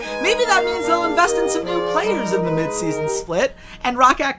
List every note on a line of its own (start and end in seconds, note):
0.00 0.43 G#3
0.00 0.80 D#4
0.00 0.43 B4
0.00 0.40 G#5
0.42 0.80 A#3
0.42 1.00 A#4
0.42 1.22 F5
0.80 1.20 A#2
0.80 1.21 D4
1.00 1.20 G#4
1.23 1.61 D#3
1.23 1.64 A#3
1.23 1.63 G4
1.23 1.64 D#5
1.61 2.01 F3
1.61 2.03 F4
1.61 2.04 G#4
1.61 2.02 D5
2.02 2.42 G3
2.02 3.24 D#4
2.02 2.42 A#4
2.02 2.63 A#4
2.43 2.85 G#3
2.43 2.83 B4
2.63 3.03 G#4
2.85 3.26 D#3
2.85 3.26 A#4
3.05 3.25 G4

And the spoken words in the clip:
Maybe that means they'll invest in some new players in the midseason split, and ROCCAT